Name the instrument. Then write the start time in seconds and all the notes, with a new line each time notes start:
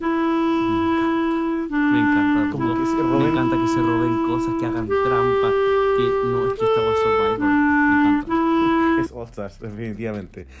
clarinet
0.00 E4
1.69 D4
2.57 E4
4.87 G4
6.57 A4
7.38 D4
8.27 E4